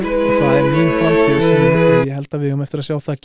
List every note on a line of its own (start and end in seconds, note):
0.00 0.71 G#3
0.00 2.04 E4
0.00 0.71 B4
0.00 1.03 B4
0.71 1.36 A3
0.71 1.40 C#5
1.03 1.71 A4
1.36 2.04 E3
1.36 2.04 B4
1.72 2.04 G#4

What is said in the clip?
og það er mín framtíðasín og ég held að við höfum eftir að sjá það